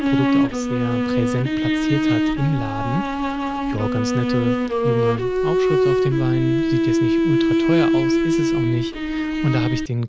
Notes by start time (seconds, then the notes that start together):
0.00 C#4
0.51 B3
1.45 D#4
2.36 C#4
3.78 B3
4.70 A#3
5.18 F#4
6.11 E4
8.94 D#4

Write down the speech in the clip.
Produkte auch sehr präsent platziert hat im Laden. Ja, ganz nette junge Aufschrift auf den Weinen. Sieht jetzt nicht ultra teuer aus, ist es auch nicht. Und da habe ich den